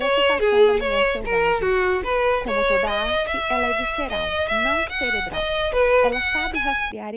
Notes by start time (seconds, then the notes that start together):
0.00 C#5
0.39 G#4
0.80 C#5
1.25 A#4
1.61 F#4
2.03 B4
2.47 C#5
2.87 D#5
3.26 E5
4.09 D#5
4.48 E5
4.89 F#5
5.33 D#5
5.72 B4
6.12 F#5
6.54 G#5